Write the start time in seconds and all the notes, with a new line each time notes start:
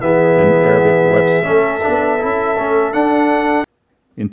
0.00 E3 B3 G#4 E5
1.43 A3 C#4 A4
1.82 B3 D4
2.19 C#4 E4
2.57 A3 C#4
2.93 D4 F#5